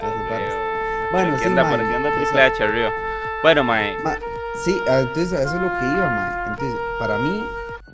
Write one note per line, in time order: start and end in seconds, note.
0.00 4.20 A4
4.21 5.41 A#4
5.43 6.57 F4
6.57 7.77 A#4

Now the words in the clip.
todas esas varas. Por Bueno, aquí sí, anda, mae, por aquí anda o Triple H arriba. Bueno, mae. Ma- sí, ah, entonces a eso es lo que iba, mae. Entonces, para mí,